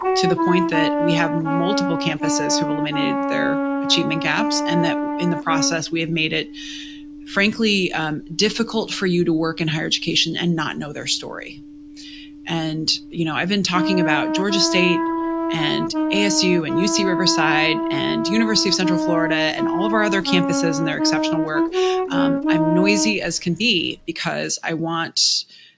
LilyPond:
\new Staff \with { instrumentName = "saxophone" } { \time 4/4 \tempo 4 = 83 fis'8 e'8 d'4 cis'4 d'4 | cis'2 d'4. cis'8 | d'1~ | d'1~ |
d'2. dis'4 | e'2 dis'4 e'4~ | e'2 dis'4 e'4 | cis'4 dis'8. e'16 fis'8 cis'8 dis'4 | }